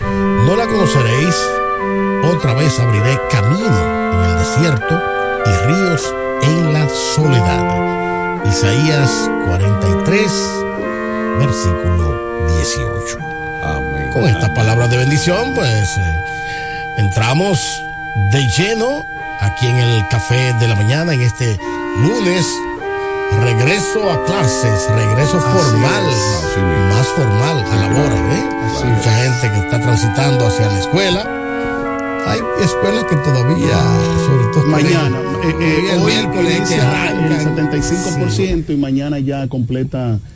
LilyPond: <<
  \new Staff \with { instrumentName = "trumpet" } { \time 4/4 \tempo 4 = 50 d''2 e''4 f''4 | g''8 f''8 e''4 f''4 ais'4 | dis''2 d''4 g''4~ | g''1~ |
g''2 ais''4 g''4 | a''2 g''2 | fis''4 g''4 fis''8 e''8 d''4 | cis''2 b'2 | }
  \new Staff \with { instrumentName = "flute" } { \time 4/4 b'8 c''8 d''8 b'8 c''2 | d''4 c''8 ais'8 a'4 f'4 | ais'4 c''4 ais'2~ | ais'1~ |
ais'1 | dis''4 d''8 c''8 b'4 a'4~ | a'4 b'4 cis''4 b'4~ | b'4 ais'4 fis'2 | }
  \new Staff \with { instrumentName = "clarinet" } { \time 4/4 g'2. a'4 | g'2 f'4 d'4 | g'4 f'2 dis'4~ | dis'1~ |
dis'2 f'4 g'4~ | g'4 fis'4 g'4 e'4 | d'2 cis'4 fis'4 | g'4 fis'8 e'8 d'2 | }
  \new Staff \with { instrumentName = "double bass" } { \time 4/4 g8 a8 b8 g8 c'8 b8 a4 | b4 c'4 f4 ais8 a8 | g4 a4 ais4 dis4~ | dis1 |
dis'2 d'4 dis'4 | c'4 d'4 e'4 cis'4 | d'4 b4 ais4 b4 | e4 fis4 b,2 | }
>>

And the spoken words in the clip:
No la conoceréis, otra vez abriré camino en el desierto y ríos en la soledad. Isaías 43, versículo 18. Amén. Con estas palabras de bendición, pues eh, entramos de lleno aquí en el café de la mañana, en este lunes. Regreso a clases, regreso Así formal, es. Así mismo. más formal a labores. claro, ¿eh? claro. Mucha gente que está transitando hacia la escuela. Hay escuelas que todavía, sobre todo Mañana, eh, eh, hoy el hoy miércoles que el arrancan. 75% y mañana ya completa